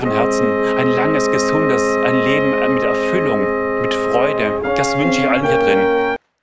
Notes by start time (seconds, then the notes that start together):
0.00 G#3 C4 G#4 D#5
4.63 C#4 F5
5.01 C4
5.42 A#3 A#4 G5